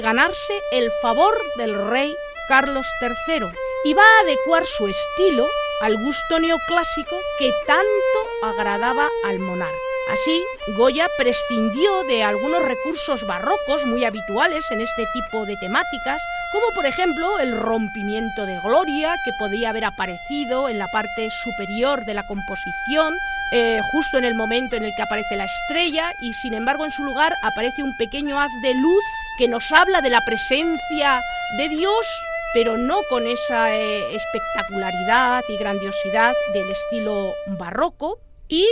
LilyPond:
\new Staff \with { instrumentName = "violin" } { \time 4/4 \tempo 4 = 51 d''2 e''4 c''4 | d''4 e''4 d''8 c''8 ais'4 | c''4 d''4 c''4 d''4 | e''4 f''2 g''4~ |
g''4 f''2 g''4~ | g''4 f''4 g''2 | a''4 g''4 f''4 e''4 | d''4 e''8 f''8 d''2 | }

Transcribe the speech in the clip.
ganarse el favor del rey Carlos III y va a adecuar su estilo al gusto neoclásico que tanto agradaba al monarca. Así, Goya prescindió de algunos recursos barrocos muy habituales en este tipo de temáticas, como por ejemplo el rompimiento de gloria que podía haber aparecido en la parte superior de la composición, eh, justo en el momento en el que aparece la estrella, y sin embargo en su lugar aparece un pequeño haz de luz que nos habla de la presencia de Dios pero no con esa eh, espectacularidad y grandiosidad del estilo barroco, y,